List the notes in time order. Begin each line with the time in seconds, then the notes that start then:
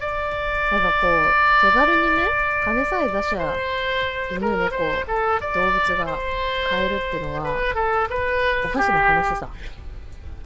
0.00 D5
3.38 C5
4.41 A#4
4.71 C5
5.07 A4
5.40 D5
6.06 C5
7.43 B4
7.74 A4
8.10 B4
8.77 G4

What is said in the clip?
やっぱこう手軽にね金さえ出しゃ犬猫動物が買えるってのはおかしな話さ。